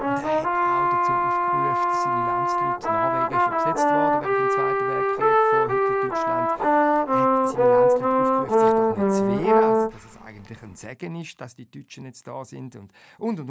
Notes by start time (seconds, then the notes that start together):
0.00 C#4
0.23 D#4
0.44 F4
2.84 E4
3.32 F4
3.51 E4
3.76 D4
4.23 G4
5.20 A4
5.68 G4
6.11 E4
6.62 D4
7.06 C4
7.56 B3
7.99 C4
8.49 A3
8.95 G3
9.43 A3